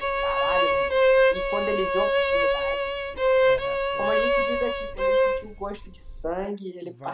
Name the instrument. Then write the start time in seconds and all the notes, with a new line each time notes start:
violin
0.00 C#5
0.90 C5
1.33 C#5
3.17 C5
3.58 C#5
4.97 C5